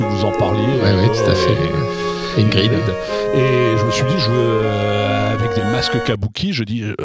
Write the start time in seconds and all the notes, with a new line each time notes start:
0.00 C#4 F4 G#4 C#5
0.41 C4
0.76 A#3 A#4
1.15 F#4 C5
1.54 F3 G#4 C#5
2.31 F#3 A#4 D#5
3.07 G#3 G#4 C5
4.61 C#4 C#5 F5
5.01 C4
5.37 A#3 A#4 F#5